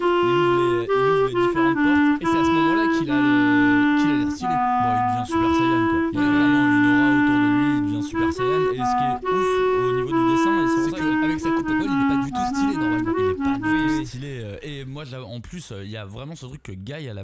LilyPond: \new Staff \with { instrumentName = "clarinet" } { \time 4/4 \tempo 4 = 137 f'2 g'4 f'8 e'8 | d'4 e'2 d'4~ | d'2 b2 | e'2 d'2~ |
d'2~ d'8 e'8 fis'4 | b4 fis'2 e'4~ | e'4 dis'4 e'8 dis'8 cis'4 | b8 cis'8 dis'8. e'16 fis'8 cis'8 dis'4 | }